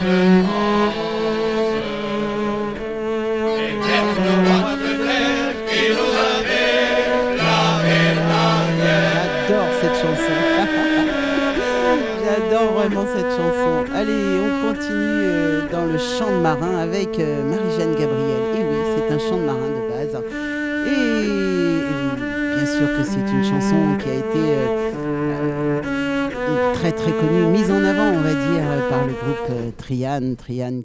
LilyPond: \new Staff \with { instrumentName = "cello" } { \time 4/4 \tempo 4 = 65 fis8 gis8 a4 gis4 a4 | gis8 fis8 cis'4 a4 b4 | e2 b4 e'8 dis'8 | cis'8 b8 a4 b4 cis'4 |
d'4 b4 a2~ | a2 d'4 cis'4 | d'4 g4 a4 d4 | cis'8 b8 a4 d'8 cis'8 b8 ais8 | }